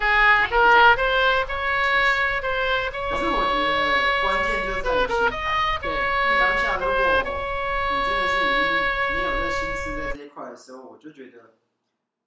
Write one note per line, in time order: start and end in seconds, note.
0.00 0.48 G#4
0.50 0.97 A#4
0.97 1.45 C5
1.48 2.42 C#5
2.42 2.90 C5
2.93 4.83 C#5
4.83 5.08 B4
5.08 5.30 A#4
5.30 5.79 D#5
5.82 6.79 C#5
6.79 7.24 C5
7.24 10.14 C#5